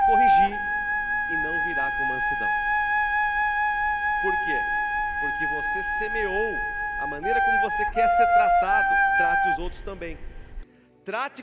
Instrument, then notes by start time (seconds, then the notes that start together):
flute
0.00 G5
0.50 G#5
7.22 G5
7.66 G#5
7.94 F5
8.65 G5